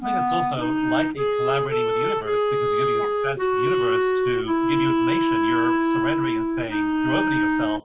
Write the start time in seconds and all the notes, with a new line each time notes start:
0.00 B3
0.57 D#4
1.14 G#4
1.68 A4
2.24 G#4
3.36 F#4
4.44 E4
6.67 D#4